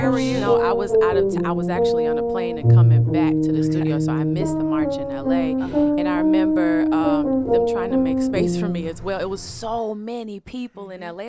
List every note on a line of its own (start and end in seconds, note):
0.00 0.44 C4
0.46 0.88 A#3
0.88 1.10 A3
1.11 1.32 G3
1.32 1.74 F3
1.74 2.62 A#3
2.62 3.06 A#2
3.06 4.38 D#3
4.40 4.81 D#4
4.81 5.24 C#4
5.24 5.67 C4
5.73 6.15 D4
6.15 7.02 D#4
7.03 7.23 D4
7.23 7.45 C4
7.47 7.90 A#3
7.90 8.34 C4
8.35 8.79 F3